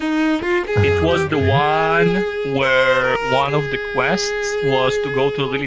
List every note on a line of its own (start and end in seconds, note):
0.00 0.42 D#4
0.42 0.63 F4
0.66 1.08 G#4
1.08 1.29 G4
1.31 2.60 G#4
2.60 3.02 C5
3.02 3.45 A#4
3.47 5.64 G#4